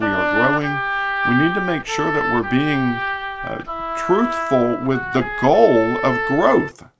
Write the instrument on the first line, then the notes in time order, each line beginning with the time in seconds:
oboe
0.00 D4
0.61 G4
1.87 A4
2.42 G4
3.66 E4
4.91 F#4
5.19 G#4
5.52 A4